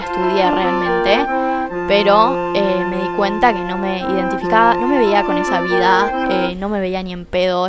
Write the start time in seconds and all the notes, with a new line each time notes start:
0.00 F4 C5 A5
0.19 E4
0.43 D4 D5
0.60 C4
0.84 A#3 G5
1.25 C4 E4 C5
1.69 F3 F4 A5
3.54 F4
3.99 C4 E4 G5
4.39 F3 F4 A5
4.83 F4
5.03 E4
5.22 D4 D5
5.45 C4
5.68 A#3 G5
6.06 C4 E4 C5
6.29 A#4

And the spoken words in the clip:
estudié realmente, pero eh, me di cuenta que no me identificaba, no me veía con esa vida, eh, no me veía ni en pedo